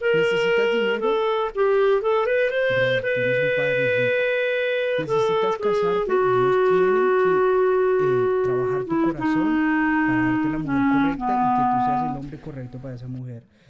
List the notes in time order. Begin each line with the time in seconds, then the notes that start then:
0.00 A#4
0.99 A4
1.55 G4
2.02 A4
2.26 B4
2.50 C5
3.02 B4
5.06 A4
5.58 G#4
6.06 F#4
8.86 E4
9.18 D#4
10.64 C#4
11.17 B3